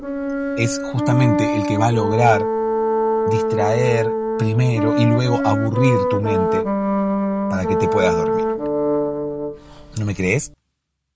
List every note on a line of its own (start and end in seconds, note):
0.00 0.95 C#4
0.96 1.90 D4
1.90 4.74 A3
4.74 5.21 D4
5.22 5.70 C#4
5.72 6.19 B3
6.22 6.63 A3
6.63 7.58 G3
7.62 8.56 A3
8.56 9.52 D3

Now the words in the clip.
es justamente el que va a lograr distraer primero y luego aburrir tu mente para que te puedas dormir. ¿No me crees?